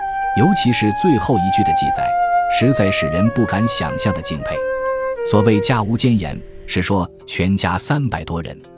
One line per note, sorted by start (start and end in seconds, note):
0.00 0.65 G5
0.65 1.29 G#5
1.31 1.95 G5
1.95 2.60 F5
2.60 3.24 D#5
3.24 3.88 C#5
3.88 4.20 C5
4.21 4.37 C#5
4.38 4.53 D#5
4.53 5.15 C5
5.15 5.79 A#4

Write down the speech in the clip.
尤其是最后一句的记载。实在使人不敢想象的敬佩。所谓家无奸言，是说全家三百多人，